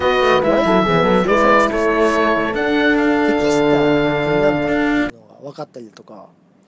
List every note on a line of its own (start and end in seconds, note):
0.00 0.20 B3
0.00 0.42 F#4
0.00 0.62 B4
0.00 0.42 D#5
0.20 0.41 A3
0.42 0.64 G#3
0.42 0.85 E4
0.42 1.27 E5
0.65 0.86 F#3
0.65 0.83 A4
0.83 1.03 E3
0.83 1.25 B3
0.83 1.03 G#4
1.03 1.24 F#3
1.03 1.25 A4
1.25 1.70 G#3
1.25 2.53 E4
1.25 1.70 B4
1.25 1.69 D5
1.70 2.54 A3
1.70 5.10 A4
1.70 2.54 C#5
2.54 3.39 D4
2.54 5.10 D4
2.54 2.97 F#5
2.97 5.09 F5
3.41 4.68 D3
4.68 5.10 D4